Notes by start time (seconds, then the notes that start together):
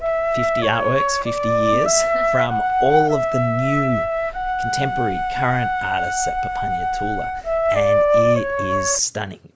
0.00 E5
0.61 C#5
1.24 D5
1.85 E5
2.48 F#5
3.08 E5
4.32 F#5
7.44 E5
7.75 D5
8.35 C#5